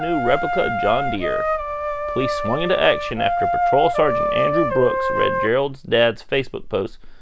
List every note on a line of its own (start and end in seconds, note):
0.00 1.17 F5
1.20 1.57 D#5
1.57 3.13 D5
3.16 3.94 F5
3.94 4.69 D5
4.69 5.47 C5